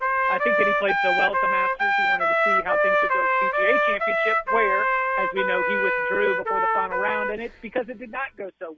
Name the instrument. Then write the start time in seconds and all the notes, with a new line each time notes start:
trumpet
0.00 C5
0.39 D5
0.87 G5
1.33 C5
1.78 G5
2.19 E5
2.67 D5
3.10 C5
3.52 D5
4.00 E5
4.47 C5
5.35 B4
6.45 A4
6.91 B4